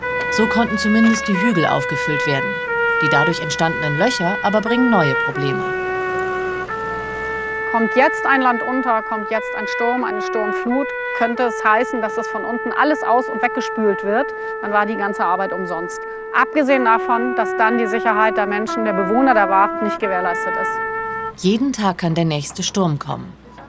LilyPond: \new Staff \with { instrumentName = "trumpet" } { \time 4/4 \tempo 4 = 90 b'4 cis''4 b'16 cis''16 b'4. | ais'4 b'2 ais'4 | fis'2 a'2~ | a'2 b'4 fis'4 |
b'4 a'2.~ | a'1~ | a'4 fis'2. | e'2 a'2 | }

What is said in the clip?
So konnten zumindest die Hügel aufgefüllt werden. Die dadurch entstandenen Löcher aber bringen neue Probleme. Kommt jetzt ein Land unter, kommt jetzt ein Sturm, eine Sturmflut, könnte es heißen, dass das von unten alles aus und weggespült wird, dann war die ganze Arbeit umsonst. Abgesehen davon, dass dann die Sicherheit der Menschen, der Bewohner der Warft nicht gewährleistet ist. Jeden Tag kann der nächste Sturm kommen.